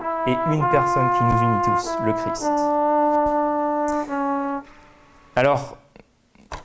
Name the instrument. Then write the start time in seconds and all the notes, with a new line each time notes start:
trombone
0.00 E4
0.60 F4
1.84 E4
2.40 D4
4.07 C#4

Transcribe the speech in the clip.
et une personne qui nous unit tous, le Christ. Alors,